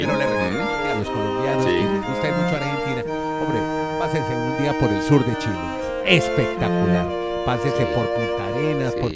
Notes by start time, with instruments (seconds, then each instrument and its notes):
0.00 cello G#3, saxophone D#4, horn C5, violin G#5
0.50 cello A#3, saxophone D4, horn A#4, violin F5
0.76 horn G#4
1.02 cello C4, saxophone D#4, horn G4, violin D#5
1.77 cello G3
2.01 cello G#3, horn C5, violin F5
2.27 cello F3
2.54 cello A#3, saxophone D4, horn A#4
3.03 cello D#3, saxophone D#4, violin G5
4.53 cello D#4
5.31 cello D4
5.54 cello C4, horn C5
5.79 cello A#3
6.05 cello A3, saxophone F4, violin F5
6.56 cello F3, horn A4, violin D#5
7.04 cello A#3, horn A#4, violin D5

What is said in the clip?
Pero le recomiendo Mm. un día a los colombianos que les gusta ir mucho a Argentina. Hombre, pásense un día por el sur de Chile. Es espectacular. Pásense Sí. por Punta Arenas, por.